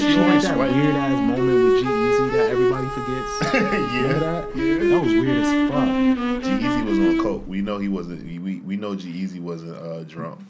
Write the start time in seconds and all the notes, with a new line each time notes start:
0.00 D4
0.43 C#4
1.37 F#4
1.84 G#4
2.29 A4
2.51 F#4
2.73 G#4
4.58 E4
4.80 F4
5.03 E4
5.25 D4
5.72 C4
6.16 B3
6.41 C4
6.61 D4
6.88 E4